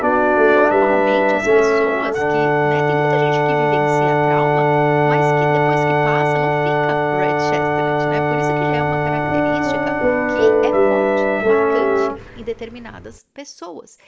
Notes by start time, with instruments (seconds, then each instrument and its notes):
0.00 tuba B3, trombone D4, horn F#4, trumpet D5
0.36 tuba A3
0.69 tuba G3, horn B4, trumpet E5
1.44 tuba A3, trombone C#4, horn A4
2.14 tuba D3, trombone D4, trumpet F#5
9.28 tuba D4
9.63 tuba C#4
10.00 tuba B3, horn B4
10.38 tuba A3
10.72 tuba G3, trumpet E5
11.42 tuba A3, trombone C#4, horn A4
11.77 horn G4